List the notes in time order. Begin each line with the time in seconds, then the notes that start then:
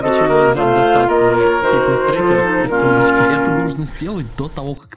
0.00 C4 F#4 A4 D#5
0.28 A#3 A#4
0.54 A3 F4 C5 F5
1.07 A#3 A#4 D#5
1.37 C#5
1.61 D#3 F#4 C5
2.14 F3 F4 A4
2.42 D#4
2.66 A#2 C#4 F4 A#4